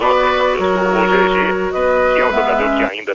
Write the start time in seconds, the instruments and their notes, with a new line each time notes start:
0.00 bassoon B3, clarinet F#4, oboe B4, flute D5
0.58 bassoon F#3, oboe A#4, flute C#5
1.71 bassoon B3, oboe B4, flute D#5
2.29 bassoon G#3, clarinet B3, flute E5
2.59 clarinet C#4